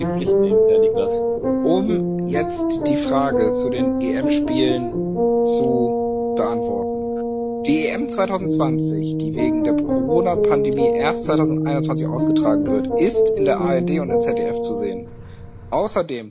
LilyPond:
\new Staff \with { instrumentName = "tuba" } { \time 4/4 \tempo 4 = 128 f8 g8 a4 ais4 c'4 | f4 f'8 e'8 d'8 c'8 b4 | c'4 d'8 dis'8 f'8 f8 ais4~ | ais1~ |
ais2 dis2 | dis'8 d'8 c'8 ais8 gis4 ais4 | dis2 dis'8 d'8 c'8 ais8 | a8 g8 f4 ais2 | }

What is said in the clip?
die Pflicht nehmen, Herr Niklas. Um jetzt die Frage zu den EM-Spielen zu beantworten. Die EM 2020, die wegen der Corona-Pandemie erst 2021 ausgetragen wird, ist in der ARD und im ZDF zu sehen. Außerdem